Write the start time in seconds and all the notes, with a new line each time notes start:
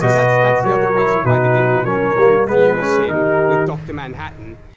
0.00 B2 F#4 B4 D#5
0.62 F#3 A#4 C#5
0.97 E4
1.22 B2 D#4 F#4 B4
1.84 F#3 C#4 A#4 C#5
2.17 G3 A#3
2.46 G#3 B3 G#4 B4
2.80 C#4
3.07 D#3 D#4 G4 A#4